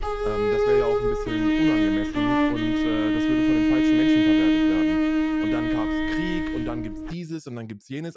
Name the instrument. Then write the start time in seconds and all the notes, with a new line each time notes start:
viola
0.02 G#4
1.26 D#4
2.15 D4
2.55 D#4